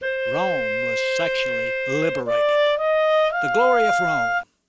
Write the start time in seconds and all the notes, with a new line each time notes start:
0.01 C5
2.25 D5
2.78 D#5
3.31 F5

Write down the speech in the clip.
Rome was sexually liberated. The glory of Rome